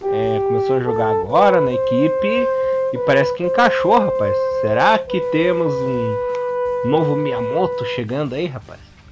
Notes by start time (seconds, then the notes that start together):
0.01 G4
0.83 A4
1.29 B4
1.70 C5
2.94 B4
3.40 C5
5.07 B4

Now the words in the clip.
É, começou a jogar agora na equipe e parece que encaixou, rapaz. Será que temos um novo Miyamoto chegando aí, rapaz?